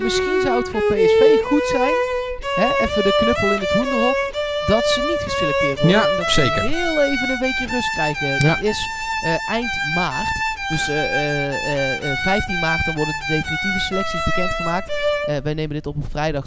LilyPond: \new Staff \with { instrumentName = "violin" } { \time 4/4 \tempo 4 = 125 fis'4. gis'8 a'4 b'4~ | b'4 cis''4 d''4 e''8 d''8 | cis''4 d''2 cis''4 | d''4 e''4 fis''4. g''8 |
a''4 g''4 a''2 | g''4 a''4 g''2 | a''8 g''8 fis''4 g''4 a''8 g''8 | fis''4 e''2 d''4 | }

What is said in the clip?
Misschien zou het voor PSV goed zijn. Hè, even de knuppel in het hoenderhok. Dat ze niet geselecteerd worden. Ja, en dat zeker. ze heel even een weekje rust krijgen. Dat is eh, eind maart. Dus eh, eh, 15 maart dan worden de definitieve selecties bekendgemaakt. Wij nemen dit op op vrijdag.